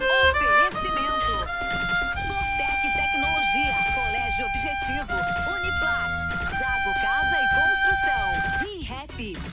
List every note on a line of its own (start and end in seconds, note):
0.00 0.33 C5
0.33 0.69 D5
0.74 1.46 D#5
1.46 2.15 F5
2.15 5.04 G5
5.08 6.51 F5
6.51 8.65 G5